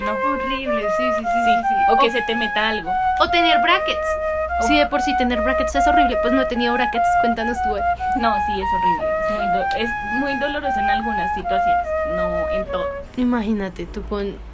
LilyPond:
\new Staff \with { instrumentName = "flute" } { \time 4/4 \tempo 4 = 147 c''4. d''8 dis''4 f''4 | g''4 gis''2 fis''4 | f''4 dis''2 f''4 | fis''4 dis''4 f''4 dis''4 |
gis''4 f''4 gis''8 fis''8 f''8 fis''8 | gis''4 ais''4 dis''4 f''8 g''8 | gis''2 g''4 gis''4 | f''4 dis''2 cis''4 | }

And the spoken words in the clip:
No. Horrible, sí, sí, Sí. O que se te meta algo. o tener brackets. Oh. Si de por sí tener brackets es horrible, pues no he tenido brackets, cuéntanos tú. No, sí, es horrible. Es muy, do- es muy doloroso en algunas situaciones, no en todo. Imagínate tú con